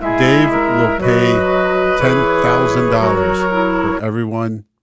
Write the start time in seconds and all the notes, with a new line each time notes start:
0.00 G#3 E4 G#4 E5
0.51 A#4
0.97 F#3 F#4 B4 D#5
1.98 E3 G#4 C#5
2.98 F#3 F#4 A#4
3.51 E4